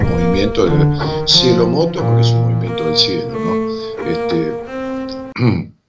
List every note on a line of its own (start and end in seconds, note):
0.02 0.67 A#3
0.67 1.01 D3
1.04 1.32 D#3
1.32 1.98 F3
1.99 2.66 A#2
2.66 3.32 A#3
3.32 3.98 A3
4.00 4.66 A#3
4.66 5.32 C4